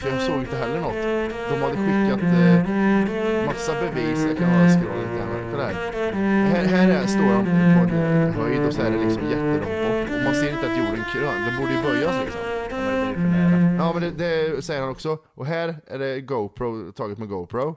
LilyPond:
\new Staff \with { instrumentName = "cello" } { \time 4/4 \tempo 4 = 137 c'4 ais4 a4 ais4 | g4 f4 g4 a4 | ais4 dis4 f4 ais,4~ | ais,4 ais8 a8 g4 fis4 |
g4 f4 e4 d4 | a,4 d4 a4 d'4 | e'4 f'4. e'8 d'8 c'8 | ais4 c'4 f2 | }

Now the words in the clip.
för jag såg inte heller något. De hade skickat eh, massa bevis, jag kan bara scrolla lite här, men kolla här. Här, här är, står han på en eh, höjd och så är det liksom jättelångt bort och man ser inte att jorden krön, den borde ju böjas liksom. Ja men det där är för nära. Ja men det, det säger han också, och här är det GoPro, taget med GoPro.